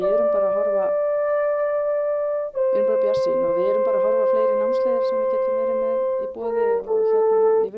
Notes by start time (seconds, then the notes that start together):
0.00 D5
2.54 C5
6.40 A#4
6.86 A4